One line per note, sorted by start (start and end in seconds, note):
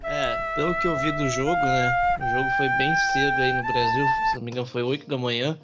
0.03 1.45 E5
1.45 2.17 F5
2.19 3.62 G5
3.62 4.34 A5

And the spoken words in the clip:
É, pelo que eu vi do jogo, né? O jogo foi bem cedo aí no Brasil. Se não me engano, foi 8 da manhã.